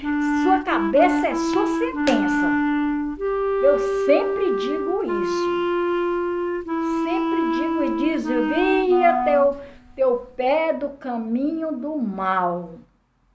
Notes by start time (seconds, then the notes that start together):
0.00 D4
0.66 E4
0.93 D4
1.27 E4
1.92 D4
3.17 G4
5.06 F4
6.65 E4
8.21 D#4
8.85 B3